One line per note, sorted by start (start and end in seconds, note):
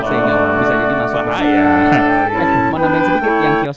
0.00 1.36 D3
0.00 1.36 A3
0.00 1.38 F#4
0.00 1.38 D5
1.36 2.27 D4
1.36 2.29 D4
1.36 2.74 A4
1.36 2.08 F#5
2.08 2.28 G5
2.28 2.73 C#4
2.28 2.76 E4
2.28 2.73 A5
2.73 3.18 B3
2.73 3.22 D4
2.73 3.22 B4
2.73 3.66 G5
3.19 3.65 A3
3.19 3.66 E4
3.19 3.66 C#5